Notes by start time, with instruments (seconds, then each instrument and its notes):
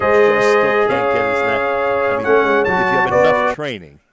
0.00 tuba G#3, trombone G#4, horn C5, trumpet D#5
0.88 tuba C#4, horn C#5, trumpet F5
2.22 tuba A3, trombone C#4, trumpet F#5
2.43 tuba G#3
2.64 tuba F#3, trombone F#4, trumpet A5
3.10 tuba B3, horn B4, trumpet D5